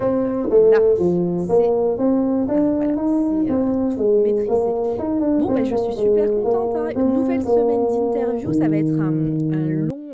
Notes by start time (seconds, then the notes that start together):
0.00 C4
0.50 A3
0.98 F3
1.48 A#3
1.98 C4
2.48 D4
2.96 D#4
3.48 C4
3.97 G#3
4.48 A#3
4.98 D#4
5.20 D4
5.47 C4
5.71 A#3
5.96 G#3
6.43 A#3
6.95 C4
7.45 A#3
8.46 D#3